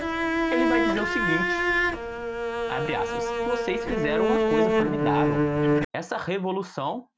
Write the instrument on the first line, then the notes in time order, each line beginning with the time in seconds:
cello
0.00 E4
0.98 F4
1.93 A#3
3.90 A3
4.86 D3